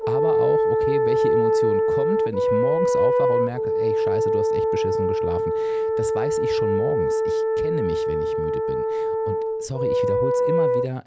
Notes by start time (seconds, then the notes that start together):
0.00 A4
2.33 B4
3.53 A4
9.74 B4